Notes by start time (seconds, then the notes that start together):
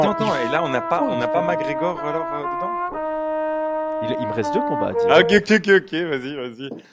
0.00 E4
0.96 D#4
1.96 E4
2.42 F4
2.93 D#4
4.40 D4
4.90 A#3